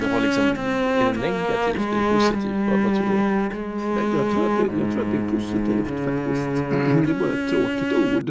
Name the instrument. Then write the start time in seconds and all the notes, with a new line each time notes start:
cello
0.00 C#4
0.55 C4
1.15 A#3
1.77 G#3
2.33 G3
3.51 G#3
4.68 G#2
5.86 C#3
7.04 C#4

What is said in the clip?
det ha liksom, är det negativt, är det positivt? Vad, vad tror du? Jag tror, att det, jag tror att det är positivt faktiskt. Det är bara ett tråkigt ord.